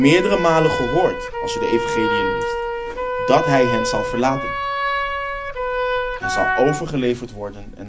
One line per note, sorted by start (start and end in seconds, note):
0.00 1.30 B4
1.32 2.95 A#4
2.95 4.23 B4
4.23 5.53 C#5
5.55 6.20 B4
6.20 6.86 F#4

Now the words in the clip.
meerdere malen gehoord, als je de evangelie leest, dat hij hen zal verlaten. Hij zal overgeleverd worden en